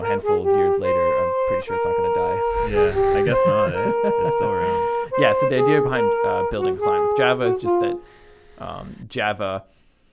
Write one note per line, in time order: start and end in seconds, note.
0.00 0.21 A#4
0.22 0.40 G#4
0.40 0.81 G4
0.81 1.65 C5
1.67 2.70 A#4
2.70 2.90 G#4
2.90 3.29 G4
3.29 3.71 C5
3.72 5.08 A#4
5.11 5.52 C5
5.52 5.92 G#4
5.92 6.55 A#4
6.55 6.76 F#4
6.77 7.38 G#4
7.38 7.59 F#4
7.60 8.01 F4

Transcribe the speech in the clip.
a handful of years later, I'm pretty sure it's not going to die. Yeah, I guess not. Eh? It's still around. yeah, so the idea behind uh, building a client with Java is just that um, Java